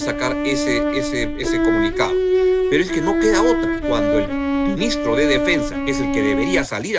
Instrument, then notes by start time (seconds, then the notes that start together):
viola
0.00 D4
1.44 E4
1.92 F#4
2.88 E4
3.81 D4
4.28 C#4
4.79 D4
5.71 C#4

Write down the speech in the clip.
sacar ese, ese, ese comunicado. Pero es que no queda otra. Cuando el ministro de Defensa, que es el que debería salir